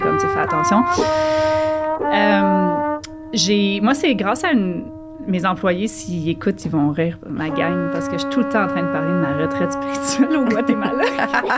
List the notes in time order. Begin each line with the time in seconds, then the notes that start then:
0.00 G4
0.48 F4
1.00 D#4
2.01 D4
2.99 D#4
7.47 C#4